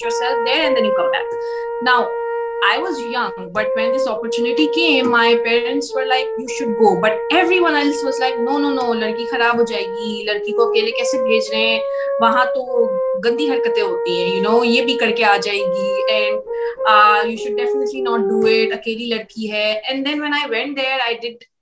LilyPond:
\new Staff \with { instrumentName = "horn" } { \time 4/4 \tempo 4 = 102 ais'4 c''4 ais'2~ | ais'2 c''4 ais'4~ | ais'2 a'4 ais'4~ | ais'1~ |
ais'4. gis'4 c''4 cis''8~ | cis''4. c''4 ais'4.~ | ais'2~ ais'8 c''4. | ais'8 c''8 ais'8 gis'4 g'4. | }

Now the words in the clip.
no no no لڑکی خراب ہو جائے گی لڑکی کو اکیلے کیسے بھیج رہے ہیں وہاں تو گندی حرکتیں ہوتی ہیں یو نو یہ بھی کر کے آ جائے گی and you definitely not do it اکیلی لڑکی ہے اینڈ دین وینٹ